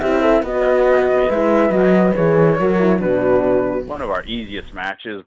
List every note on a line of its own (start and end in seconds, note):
0.00 0.42 C4
0.00 0.45 E4
0.00 0.21 G4
0.00 0.43 E5
0.21 0.42 A4
0.42 1.28 B3
0.42 1.30 F#4
0.42 2.56 B4
0.42 1.30 D#5
1.29 1.69 G#3
1.29 1.72 E4
1.29 1.71 E5
1.69 2.12 F#3
1.69 2.15 F#4
1.69 2.14 D#5
2.15 2.59 E3
2.15 2.58 G#4
2.15 3.00 C#5
2.58 3.01 F#3
2.58 2.79 F#4
2.58 3.00 A#4
2.79 2.99 E4
2.99 3.87 B2
2.99 3.85 D4
2.99 3.86 F#4
2.99 3.86 B4